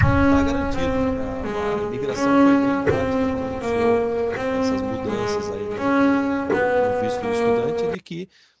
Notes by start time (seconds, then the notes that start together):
0.01 C#4
0.74 C4
1.44 G#3
2.15 C#4
2.89 C4
3.61 A#3
4.36 C4
5.07 G#3
5.77 C#4
6.53 B3
7.21 A#3